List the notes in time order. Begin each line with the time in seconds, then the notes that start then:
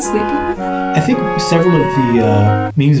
0.00 G#3 F4 B4 G#5
0.55 F#3 C#4 A#4 F#5
1.07 F3 G#4 C#5 G#5
1.63 F#3 F#4 A#5
1.91 G#3
2.14 A#3 C#4 A#4 F#5
2.43 C4 D#4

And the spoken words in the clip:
sleep with women? I think several of the uh, memes